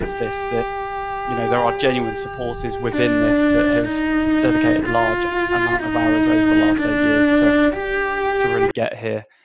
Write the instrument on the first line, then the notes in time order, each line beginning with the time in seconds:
cello
0.02 G4
2.92 D4
3.85 D#4
4.85 F4
5.79 D#4
6.77 D4
7.72 G4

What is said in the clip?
of this. That you know there are genuine supporters within this that have dedicated large amount of hours over the last eight years to to really get here.